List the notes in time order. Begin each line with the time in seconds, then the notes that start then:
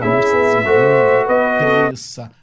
0.00 C#4 E4 G#4 E5
0.32 B3
0.65 A3 F#4 C5
1.25 B3 B4 D#5
1.61 A4